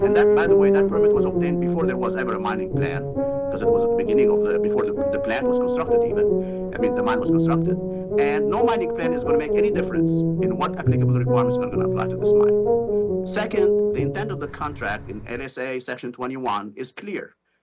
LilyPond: \new Staff \with { instrumentName = "tuba" } { \time 4/4 \tempo 4 = 133 gis4 g4 gis8 fis8 f4 | fis2 cis4 cis'4 | ais4 gis2 cis'4 | b4 ais8 gis8 fis4 b4 |
e4 fis4 gis4 ais4 | b8 ais8 gis8 fis8 e4 fis4 | b,4 b4 fis4 gis4 | ais8 gis8 fis4 gis4 cis4 | }